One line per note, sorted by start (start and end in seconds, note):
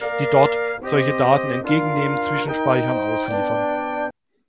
0.00 0.80 A#3
0.00 0.78 A#4
0.00 0.81 D5
0.00 0.82 F5
0.80 1.63 C4
0.80 1.64 G4
0.80 1.65 C5
0.80 1.66 D#5
1.63 2.45 D4
1.63 2.47 F4
1.63 2.89 A#4
1.63 2.48 F5
2.46 3.28 D#4
2.46 3.29 D#4
2.46 4.11 G5
2.89 3.26 C5
3.26 4.11 B3
3.26 4.11 D4
3.26 4.09 D5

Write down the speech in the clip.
die dort solche Daten entgegennehmen, zwischenspeichern, ausliefern.